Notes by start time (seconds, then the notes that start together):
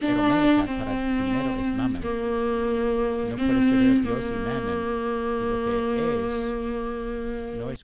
0.01 D4
0.66 C4
2.03 A#3
3.38 C4
4.04 A#3